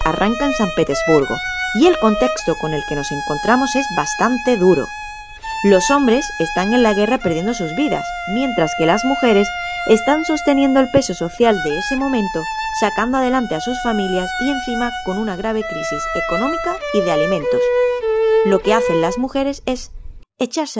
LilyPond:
\new Staff \with { instrumentName = "violin" } { \time 4/4 \tempo 4 = 100 dis''4. e''8 fis''4 dis''4 | gis''1~ | gis''4 a''4 gis''2 | f''1~ |
f''2. fis''8 gis''8 | a''2 fis''2~ | fis''2 e''2 | d''4 b'4 a'4 b'4 | }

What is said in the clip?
arranca en San Petersburgo, y el contexto con el que nos encontramos es bastante duro. Los hombres están en la guerra perdiendo sus vidas, mientras que las mujeres están sosteniendo el peso social de ese momento, sacando adelante a sus familias y encima con una grave crisis económica y de alimentos lo que hacen las mujeres es echarse